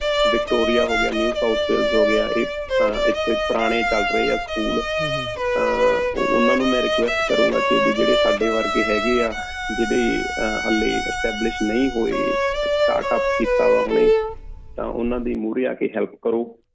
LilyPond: \new Staff \with { instrumentName = "violin" } { \time 4/4 \tempo 4 = 134 d''4 dis''4 f''8 dis''8 d''4~ | d''2 c''8 d''8 dis''4 | f''2 dis''2 | b'4.~ b'16 cis''4 dis''4 e''16~ |
e''16 d''8 cis''4 d''4 e''4~ e''16~ | e''8. fis''2.~ fis''16~ | fis''2. cis''4 | d''4 cis''4 b'4 a'4 | }